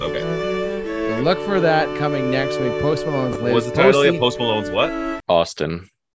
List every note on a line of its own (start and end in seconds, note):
0.00 0.20 D3
0.00 0.84 F#4
0.00 5.20 A4
0.00 0.83 D5
0.20 0.40 E3
0.42 0.63 F#3
0.65 0.85 G3
0.84 1.22 A3
0.84 1.22 E4
0.84 1.23 C#5
1.22 4.35 D3
1.22 4.76 F#4
1.22 4.78 D5
4.39 4.78 D4
4.78 5.20 C#4
4.78 5.20 E4
4.78 5.20 E5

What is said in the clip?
Okay. So look for that coming next week. Post Malone's latest. What was the latest. title? Posty- Post Malone's what? Austin.